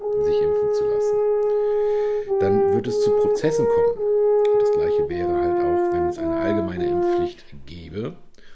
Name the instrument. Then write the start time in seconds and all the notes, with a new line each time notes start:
horn
0.00 G#4
2.26 G4
2.84 G#4
3.41 A#4
3.96 G#4
5.09 F4
6.16 E4
6.76 F4